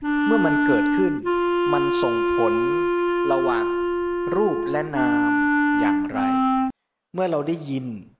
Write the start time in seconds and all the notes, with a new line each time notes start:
0.02 D4
1.22 F4
4.92 D4
6.11 C4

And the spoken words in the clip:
เมื่อมันเกิดขึ้นมันส่งผลระหว่างรูปและนามอย่างไรเมื่อเราได้ยิน